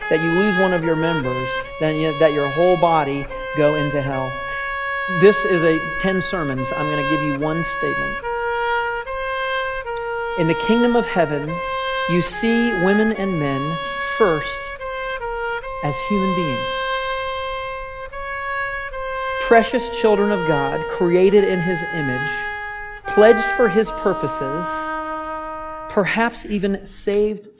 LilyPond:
\new Staff \with { instrumentName = "oboe" } { \time 4/4 \tempo 4 = 73 gis'4 ais'8 c''8 cis''2 | c''4 cis''2. | c''4 cis''4 ais'4 c''4 | ais'2 c''4 gis'4 |
cis''2 c''8 ais'8 c''4~ | c''2 cis''4 c''4 | ais'2 gis'2 | g'4 dis'2. | }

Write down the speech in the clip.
that you lose one of your members than that your whole body go into hell. this is a 10 sermons. I'm going to give you one statement. In the kingdom of heaven, you see women and men first as human beings. Precious children of God, created in His image, pledged for His purposes, perhaps even saved